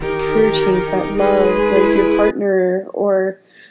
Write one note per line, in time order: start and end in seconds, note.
0.00 1.16 D#3
0.00 1.74 D#4
0.00 1.17 G4
0.00 1.17 A#4
1.17 2.31 G#3
1.17 2.31 G#4
1.17 2.31 B4
1.74 2.31 E4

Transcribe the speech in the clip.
career change, that love, like your partner or